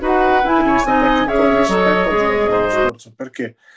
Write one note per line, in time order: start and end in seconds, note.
0.00 0.42 D#4
0.00 0.41 F#4
0.00 0.63 B4
0.00 0.46 F#5
0.44 0.85 E4
0.44 1.28 G#5
0.67 0.86 C#5
0.85 1.26 C4
0.85 1.26 D#4
0.85 1.27 D#5
1.26 1.68 C#4
1.26 1.67 G#4
1.26 2.50 C#5
1.26 1.69 E5
1.68 2.09 F#3
1.68 2.07 A4
1.68 2.89 D#5
2.07 2.48 G#3
2.07 2.69 G#4
2.48 2.89 G#2
2.48 2.89 C5
2.72 2.89 F#4